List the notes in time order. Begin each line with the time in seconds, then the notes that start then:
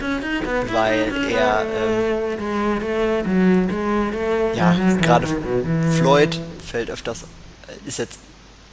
0.00 C#4
0.22 D#4
0.45 B3
0.67 E4
0.87 D#4
1.10 C#4
1.31 B3
1.53 A3
2.38 G#3
2.81 A3
3.25 F#3
3.70 G#3
4.12 A3
4.59 F3
4.77 F#3
4.99 E3
5.22 D#3
5.44 B2
5.63 E3